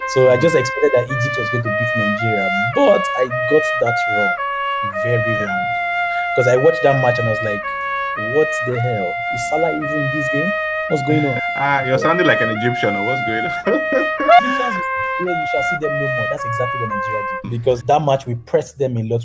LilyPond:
\new Staff \with { instrumentName = "trumpet" } { \time 4/4 \tempo 4 = 110 c''2 d''4 dis''4 | f''4 cis''4 dis''4 f''4 | cis''4 dis''4 f''2 | dis''2 cis''4 dis''4 |
f''2 dis''2 | f''2 dis''4 f''4~ | f''4 dis''4 cis''4 c''4 | f''4 dis''4 cis''4 c''4 | }